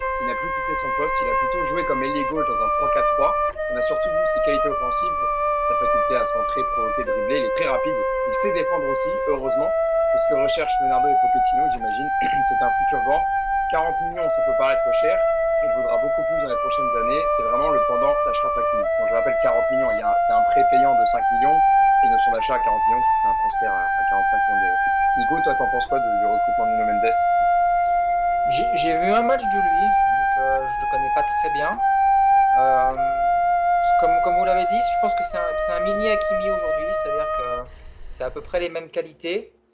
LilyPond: \new Staff \with { instrumentName = "flute" } { \time 4/4 \tempo 4 = 51 c''2 d''4 dis''4 | d''2 c''2 | e''4 fis''4 g''2 | e''2 d''2 |
e''4 f''4 g''4 a''4 | g''2 f''2~ | f''4 g''4 gis''4 g''4 | f''2 dis''2 | }